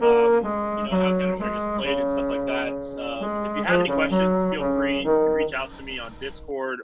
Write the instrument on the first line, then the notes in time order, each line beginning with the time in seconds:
bassoon
0.00 A#3
0.42 G#3
0.90 F#3
1.39 G#3
1.82 C#3
3.20 G#3
3.67 F3
3.86 C#3
4.10 F#3
4.58 C#3
5.04 D#3